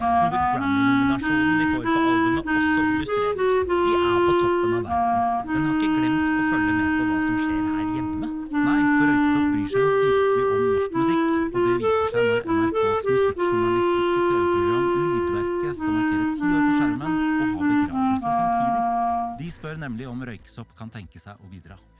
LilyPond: \new Staff \with { instrumentName = "clarinet" } { \time 4/4 \tempo 4 = 99 ais8 b8 cis'4 dis'4 e'4 | dis'4 gis'8 fis'8 f'2 | ais4 dis'2.~ | dis'2 d'2 |
g'2 e'4 f'8 a'8 | ais'8 e'8 a'8 g'8 f'2~ | f'2 dis'4 d'4 | dis'4 d'8 c'8 ais2 | }